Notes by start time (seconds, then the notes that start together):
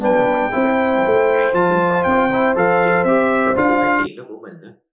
0.00 B3 D4 B4 G5
0.51 C4 E4 C5
1.05 A3
1.53 F3 F4 A5
2.03 C4 G5
2.32 E4
2.55 F3 A4 F5
3.04 C4 G4 E5
3.55 D4 F4 F5